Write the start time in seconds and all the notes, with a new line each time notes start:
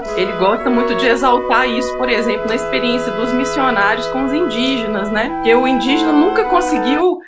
0.00 G#3 G#4 B4 E5
0.58 A#3 F#4 C#5
1.18 B3 B4 D#5
2.34 E3 G#4 E5
5.24 E4 G5
5.85 A3 C5 F#5
6.41 B3 D#4 B4
6.73 A4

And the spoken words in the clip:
ele gosta muito de exaltar isso, por exemplo, na experiência dos missionários com os indígenas, né? Que o indígena nunca conseguiu